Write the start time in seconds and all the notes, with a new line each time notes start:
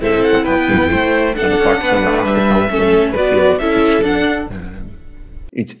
0.00 C4 E4 A4 E5
0.23 F#5
0.43 B3 B4 G5
0.90 A3 C5
1.34 D4 A4 F#5
1.58 C#4
1.81 B3 B4
2.01 A3
2.23 G3 E5
2.69 A3 C#4 A4
3.11 B3 F#4 B4 D5
3.58 C#4 E4 A4 E5
4.01 D4 F#5